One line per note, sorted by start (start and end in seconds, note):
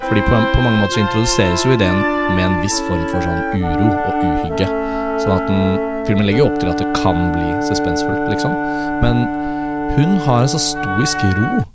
0.00 0.89 C4
0.00 0.88 E4
0.00 1.77 C5
0.00 0.88 G5
0.88 2.67 F4
0.88 1.35 F4
0.88 3.12 A5
1.36 1.78 E4
1.78 2.68 D4
1.78 2.69 D5
2.67 3.59 C#4
2.67 3.56 E4
2.67 10.72 A4
3.12 3.57 G5
3.59 4.48 D4
3.59 4.46 D4
3.59 4.48 F#5
4.46 6.23 A3
4.46 6.25 C#4
4.46 6.27 E5
6.23 11.61 D3
6.23 11.62 D4
6.30 11.64 F#5
10.72 11.62 F#4